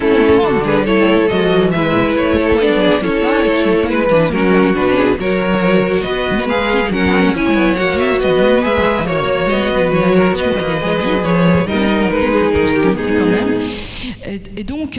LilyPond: <<
  \new Staff \with { instrumentName = "violin" } { \time 4/4 \tempo 4 = 139 a'4. b'8 cis''4 dis''4 | e''4 cis''4 d''4 cis''4~ | cis''4 b'4 ais'4 b'4 | cis''2 dis''4 f''4 |
fis''4 gis''4 fis''8 e''8 dis''4 | e''4 cis''4 dis''4 cis''4 | dis''2 cis''4 dis''4 | b'4 ais'4 gis'2 | }
  \new Staff \with { instrumentName = "violin" } { \time 4/4 e'4 fis'8 gis'8 a'2 | b'4. a'4 gis'8 a'4~ | a'4 b'4 fis'4. gis'8 | ais'2 b'2 |
ais'4 cis''2 b'4~ | b'4 cis''4. b'4 ais'8 | b'2. ais'4~ | ais'8 gis'4 g'8 dis'2 | }
  \new Staff \with { instrumentName = "viola" } { \time 4/4 cis'4 d'4 e'4 fis'4 | e'2 d'4 e'4~ | e'4. d'8 cis'4 d'4 | fis'2. gis'4 |
cis'4 e'4 fis'2 | gis'4 fis'2.~ | fis'4 gis'2 dis'4~ | dis'4.~ dis'16 cis'16 b2 | }
  \new Staff \with { instrumentName = "cello" } { \time 4/4 a4 d4 a4 gis8 fis8 | gis4 a4 b4 cis'8 d'8 | a4 gis8 e8 fis4 b,4 | fis2 b4 gis4 |
fis4 cis'8 b8 ais4 b4 | gis4 ais4 b4 fis4 | b8 ais8 gis8 fis8 f4 g4 | gis4 dis4 gis,2 | }
>>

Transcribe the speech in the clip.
comprendre réellement pourquoi ils ont fait ça et qu'il n'y ait pas eu de solidarité, même si les Thaïs, comme on a vu, sont venus donner de la nourriture et des habits, c'est que eux eux cette proximité quand même. Et, donc,